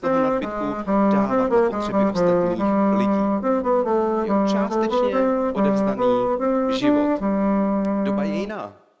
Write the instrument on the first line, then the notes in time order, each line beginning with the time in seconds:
bassoon
0.03 C4
0.41 G#3
0.85 G3
1.28 C4
1.49 A#3
1.71 G#3
1.91 G3
2.13 F3
2.57 G3
3.41 C4
3.62 B3
3.84 A3
4.26 G3
4.68 A3
4.89 B3
5.11 C4
5.55 G3
5.96 B3
6.38 C4
6.80 D4
7.19 G3